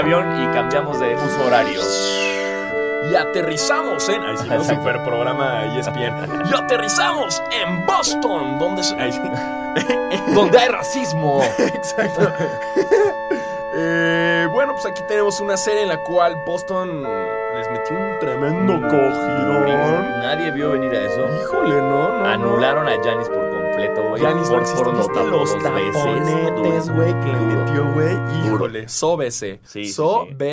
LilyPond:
<<
  \new Staff \with { instrumentName = "trumpet" } { \time 4/4 \tempo 4 = 67 b'4 d''4 e''2~ | e''4 fis''2 d''4 | e''4 fis''2 gis''4 | a''1~ |
a''2. e''4~ | e''4 f''4 g''4 dis''4 | f''4 d''4 dis''4 d''4 | c''2 ais'2 | }
  \new Staff \with { instrumentName = "horn" } { \time 4/4 g'4 a'4 b'4 a'4~ | a'1~ | a'2. b'4 | cis''1~ |
cis''1~ | cis''4 d''2 c''4~ | c''4 ais'4. a'8 ais'4~ | ais'4 a'4 f'2 | }
  \new Staff \with { instrumentName = "trombone" } { \time 4/4 e'4 d'2. | cis'4 d'2 fis'4 | e'4 d'2. | e'1~ |
e'2. a'4~ | a'2 g'2 | f'2 dis'4 f'4 | g'4 f'8 dis'8 cis'2 | }
  \new Staff \with { instrumentName = "tuba" } { \time 4/4 e4 fis4 g4 a4~ | a4 d2 d'4 | cis'4 d'4 c'4 b4 | a1~ |
a1~ | a4 d'4 b4 c'8 ais8 | a4 ais8 a8 g4 f4 | dis4 f4 ais,2 | }
>>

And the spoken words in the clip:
avión y cambiamos de uso horario. Y aterrizamos en. Ahí sí, ¿no? Exacto. Super programa ESPN. y aterrizamos en Boston, donde. se- ahí sí. Donde hay racismo. Exacto. Eh, bueno, pues aquí tenemos una serie en la cual Boston les metió un tremendo Mm, cogidón. durísimo. Nadie vio venir a eso. Híjole, no, no. Anularon a Janis por completo, güey. Yanis no lo tapó los dos taponetes, güey, que le duro. metió, güey. Híjole, sóbese. Sí.